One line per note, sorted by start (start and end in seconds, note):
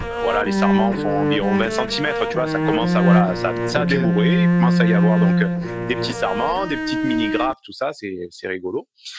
0.00 0.45 A#3
0.45 0.92 G3
0.95 1.40 D3
1.40 1.63 G3
1.65 1.88 A3
1.89 2.34 A#3
2.34 2.81 D#3
2.81 3.27 F3
3.27 3.74 A#2
3.75 5.62 F3
5.63 6.10 A#2
6.10 6.55 A#3
6.55 7.49 D#4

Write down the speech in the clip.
voilà, les sarments font environ 20 cm, tu vois, ça commence à voilà, ça, ça a débourré, il commence à y avoir donc euh, des petits sarments, des petites mini grappes, tout ça, c'est c'est rigolo.